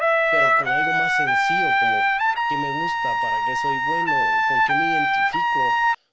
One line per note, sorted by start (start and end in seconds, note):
0.00 0.62 E5
0.65 1.27 F#5
1.27 2.19 G5
2.19 2.35 A5
2.35 4.06 A#5
4.06 4.68 A5
4.68 5.31 G5
5.32 5.95 A#5